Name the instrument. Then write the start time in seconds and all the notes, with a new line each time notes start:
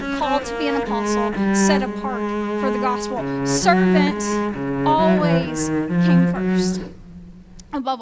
cello
0.00 C#4
0.23 C4
0.42 A#3
0.87 G#3
1.36 G3
1.81 G#3
3.17 C#3
3.61 F#3
4.08 G#3
4.54 C#3
4.98 F#3
5.21 E3
5.44 D#3
5.88 F3
6.34 F#3